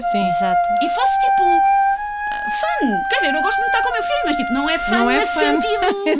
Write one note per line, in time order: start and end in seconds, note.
0.00 0.98 F5
0.98 1.95 G5
1.95 2.92 G#5
2.92 3.89 G5
3.89 5.86 F5